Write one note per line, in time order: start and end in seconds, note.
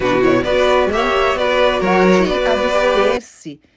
0.00 0.43 B2
0.00 0.21 D4
0.00 0.42 F#4
0.00 0.23 B4
0.21 0.44 E4
0.21 0.44 C#5
0.43 0.89 B3
0.43 0.92 F#4
0.43 0.89 B4
0.43 0.89 D5
0.91 1.35 A#3
0.91 1.36 G4
0.91 1.38 C#5
0.91 1.37 E5
1.35 1.80 B3
1.35 2.72 F#4
1.35 1.80 B4
1.35 1.81 D5
1.80 2.25 F#3
1.80 2.25 A#4
1.80 2.26 C#5
2.25 3.16 B3
2.25 3.17 B4
2.25 3.17 D5
2.72 3.17 G4